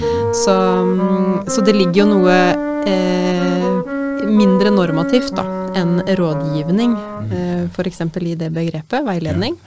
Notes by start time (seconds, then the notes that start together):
0.00 A#3
0.96 G3
1.45 C4
1.94 D4
3.35 C#4
3.59 B3
3.84 C#4
4.34 B3
4.82 C#4
5.30 F#3
6.27 C#3
6.77 G#3